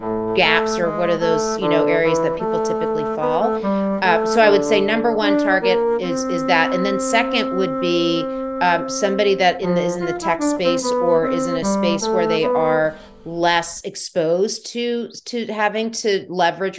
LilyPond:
\new Staff \with { instrumentName = "bassoon" } { \time 4/4 \tempo 4 = 150 a,4 a4 gis4 a4 | d4 e4 a2 | b8 a8 g4 a4 d4~ | d4 d'4 ais4 c'4~ |
c'1~ | c'1 | f4 f'8 e'8 d'8 c'8 b4 | c'4 g4 a4 b4 | }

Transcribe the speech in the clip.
gaps or what are those you know areas that people typically fall? Uh, so i would say number one target is is that. And then second would be um, somebody that in the, is in the tech space or is in a space where they are less exposed to to having to leverage